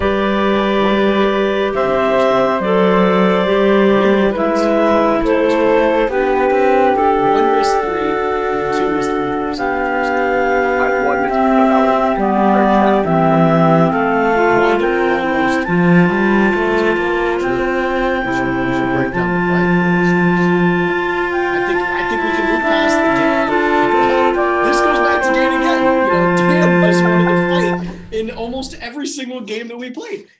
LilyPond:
<<
  \new Staff \with { instrumentName = "clarinet" } { \time 4/4 \tempo 4 = 69 d''2 e''4 d''4~ | d''4 e''4 c''4 b'4 | a'2. f''4~ | f''4 e''4 d''4 e''4 |
f''4 g''4 a''2 | g''2 a''2~ | a''8 g''8 a''2. | g''2 a''2 | }
  \new Staff \with { instrumentName = "flute" } { \time 4/4 b'2 c''2~ | c''4 b'4 a'4 g'4~ | g'4 fis'2 g'4~ | g'1 |
a'4 ais'8 c''2~ c''8~ | c''1~ | c''2 e''4 a'4 | d''4 c''2. | }
  \new Staff \with { instrumentName = "clarinet" } { \time 4/4 g'2. a'4 | g'4 e'2 d'4~ | d'1~ | d'4 c'4 b4 c'4~ |
c'8 f'4 e'8 f'2~ | f'4 e'4 f'2~ | f'2 e'4 f'4~ | f'4 e'4 f'2 | }
  \new Staff \with { instrumentName = "cello" } { \time 4/4 g2 c'4 fis4 | g4 gis4 a4 b8 c'8 | d'2. b4~ | b4 c'4 g4 e4 |
a4 c'4 f8 g8 a8 ais8 | c'4 c4 f2 | f'4. e'8 d'8 cis'8 d'8 c'8 | ais4 c'4 f2 | }
>>